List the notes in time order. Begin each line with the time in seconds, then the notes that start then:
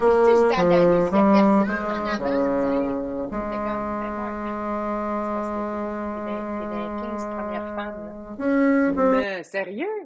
0.00 A#3
0.56 F3
1.10 G3
1.66 G#3
2.18 C#3
3.30 G#3
8.37 C#4
8.95 C4